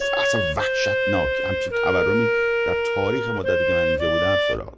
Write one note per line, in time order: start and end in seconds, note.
0.00 0.57 C#5
0.57 1.71 C5
1.71 3.42 A#4
3.43 3.98 C5
3.98 4.56 D5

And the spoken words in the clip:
اصلا وحشتناک. همچین تورمی در تاریخ مدتی که من اینجا بودم سراغ